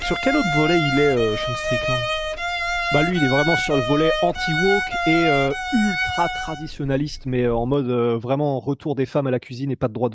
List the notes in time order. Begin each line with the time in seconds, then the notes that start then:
0.00 F5
1.16 D#5
2.36 F5
3.14 F#5
3.70 D#5
4.34 F#5
4.90 F5
5.50 F#5